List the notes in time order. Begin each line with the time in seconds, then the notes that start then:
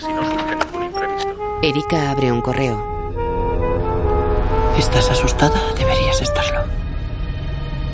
0.01 D#4
0.68 F4
0.90 G4
1.35 G#4
3.13 A#4
3.58 B4
3.79 A4
4.00 G#4
4.46 A4
4.88 B4
5.34 A4
5.77 C5
6.21 D5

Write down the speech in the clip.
si no surge ningún imprevisto. Erika abre un correo. ¿Estás asustada? Deberías estarlo.